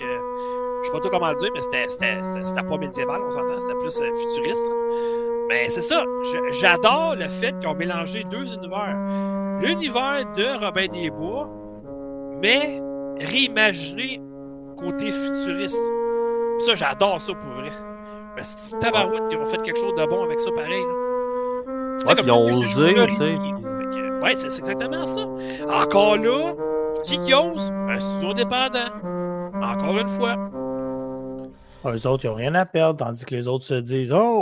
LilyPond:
\new Staff \with { instrumentName = "bassoon" } { \time 4/4 \tempo 4 = 61 b2 fis4 b4 | ais2 b4 fis4~ | fis4 g4 gis4 gis,4 | cis2. cis'4 |
ais4 gis2 a4 | ais4 b4 c'4 g4 | c'4 c4 d4 dis8 f8 | g4 gis8 f8 g4 c4 | }